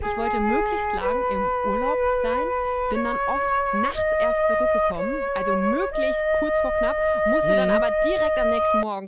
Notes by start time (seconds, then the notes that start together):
0.01 G#4
1.01 B4
2.94 C#5
3.94 D#5
4.97 C#5
5.91 D#5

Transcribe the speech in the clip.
Ich wollte möglichst lang im Urlaub sein, bin dann oft nachts erst zurückgekommen, also möglichst kurz vor knapp, musste mhm. dann aber direkt am nächsten Morgen